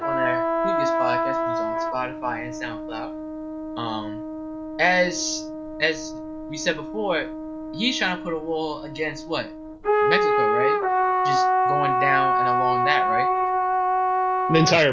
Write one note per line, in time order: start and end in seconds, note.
0.00 1.94 E4
1.94 9.81 D#4
9.84 10.82 G#4
10.82 14.75 F#4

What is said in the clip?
on our previous podcast, which is on Spotify and SoundCloud, um, as as we said before, he's trying to put a wall against what Mexico, right? Just going down and along that, right? The entire